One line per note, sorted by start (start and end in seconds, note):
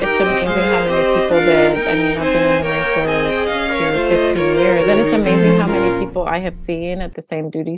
0.00 0.24 D#4
0.00 0.43 G4
0.00 0.24 A#4
0.00 0.45 G5
0.24 0.45 C4
0.24 0.44 D#5
0.44 0.66 G#3
0.44 0.88 G#4
0.44 1.31 C5
0.44 0.88 F5
0.66 0.87 A#3
0.87 1.28 C4
0.87 1.31 G4
0.87 1.32 D#5
1.28 1.71 D4
1.28 1.76 F4
1.28 2.19 A#4
1.28 1.74 F5
1.74 2.18 D#4
1.74 2.61 D#4
1.74 2.17 G5
2.18 2.61 C4
2.18 2.62 C5
2.18 2.63 G#5
2.61 3.04 A#3
2.61 3.03 A#4
2.61 3.06 C#5
2.61 3.07 G5
3.03 3.49 C4
3.03 3.68 G#4
3.03 3.71 D#5
3.03 3.29 G#5
3.29 3.46 G5
3.46 3.92 C#4
3.46 4.11 F5
3.68 3.90 A#4
3.68 3.91 C#5
3.91 4.35 A3
3.91 4.80 F4
3.91 4.35 C5
4.12 4.34 D#5
4.36 4.80 A#3
4.36 5.23 A#4
4.36 4.55 C#5
4.55 4.75 C5
4.75 5.24 D#3
4.75 5.02 F#4
4.75 5.19 C#5
5.02 5.21 D#4
5.21 5.68 F3
5.21 5.43 C4
5.21 5.65 A4
5.21 5.66 C5
5.43 5.54 C#4
5.56 5.66 D#4
5.65 6.13 A#2
5.65 6.11 C#4
5.65 6.09 F4
5.65 6.09 A#4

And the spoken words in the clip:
It's amazing how many people that i mean i've been in the marine corps here 15 years and it's amazing how many people i have seen at the same duty